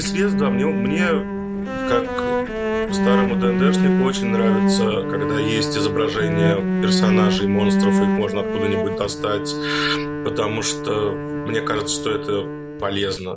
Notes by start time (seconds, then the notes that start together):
0.02 G3
1.66 C4
2.05 B3
2.47 A3
2.88 G3
3.30 F#3
4.11 G3
4.89 D3
6.19 E3
6.56 F#3
7.39 G3
8.20 A3
9.06 D3